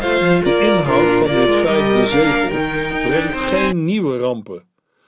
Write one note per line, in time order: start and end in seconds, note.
0.00 0.21 A3
0.00 0.85 F4
0.00 0.41 C5
0.00 0.41 F5
0.21 0.41 F3
0.44 0.86 A#3
0.44 0.84 A#4
0.44 0.86 D5
0.84 1.27 A#2
0.84 1.27 D4
0.84 1.24 F4
0.84 1.24 A#4
1.24 1.46 A#3
1.24 3.31 A#4
1.24 1.66 D5
1.30 1.67 F4
1.46 1.67 G#3
1.67 2.09 G3
1.67 2.08 G4
1.67 2.08 D#5
2.09 2.50 A#3
2.09 2.50 D4
2.09 2.50 F5
2.50 2.92 D#3
2.50 3.73 D#4
2.50 3.53 G5
2.92 3.11 D#4
3.11 3.32 D4
3.32 3.73 C4
3.32 3.73 C5
3.55 3.73 G#5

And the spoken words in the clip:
De inhoud van dit vijfde zegel brengt geen nieuwe rampen